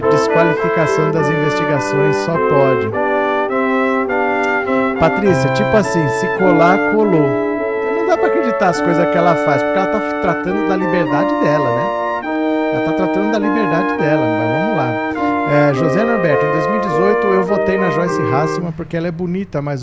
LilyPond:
<<
  \new Staff \with { instrumentName = "trumpet" } { \time 4/4 \tempo 4 = 103 a'8 b'8 c''4 d''4 b'4 | c''4 d''4 e''4 f''4 | e''8 f''8 g''4 a''4 f''4 | e''2. fis''4~ |
fis''2 g''8 a''8 ais''4~ | ais''4 g''2 gis''4 | g''2 f''4 dis''4~ | dis''4 d''4 dis''4 c''4 | }
  \new Staff \with { instrumentName = "horn" } { \time 4/4 e'4 a'2 g'4 | fis'4 g'2.~ | g'4 c''4 a'2 | gis'4 a'4 cis''4 d''4~ |
d''2 ais'8 c''8 d''4~ | d''4 ais'2.~ | ais'2. c''4~ | c''4 ais'2. | }
  \new Staff \with { instrumentName = "trombone" } { \time 4/4 c'8 d'8 e'4 d'2 | c'4 d'4 c'4 d'4 | c'8 d'8 e'2 d'4 | e'2 a'2~ |
a'2 g'4 f'4~ | f'4 dis'2 f'4 | dis'2 f'4 g'4 | f'2 dis'8 f'8 g'4 | }
  \new Staff \with { instrumentName = "tuba" } { \time 4/4 a4. g8 fis4 g4 | a4 b4 c'4 b4 | c'4 c4 cis'4 d'4~ | d'4 cis'4 a4 d'4~ |
d'2 dis'4 d'4 | ais4 dis'2 d'4 | dis'2 d'4 c'8 ais8 | a4 ais4 g4 dis4 | }
>>